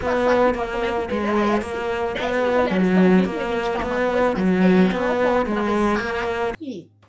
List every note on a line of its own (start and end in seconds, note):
0.01 0.54 B3
0.54 1.09 A#3
1.11 1.61 G#3
1.61 2.16 A#3
2.19 2.70 B3
2.70 3.24 F#3
3.25 3.79 A#3
3.82 4.36 B3
4.36 4.90 F#3
4.91 5.45 B3
5.45 5.99 G#3
5.99 6.54 A#3